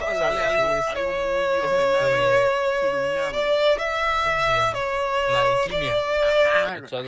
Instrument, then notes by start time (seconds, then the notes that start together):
violin
0.00 E5
0.94 C#5
3.33 D5
3.78 E5
4.74 C#5
5.71 D5